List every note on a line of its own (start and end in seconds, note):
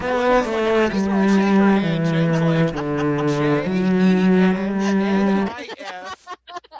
0.00 0.45 B3
0.45 0.90 A3
0.92 1.82 G3
1.82 2.73 E3
2.73 3.64 D3
3.64 4.55 F#3
4.55 5.46 G3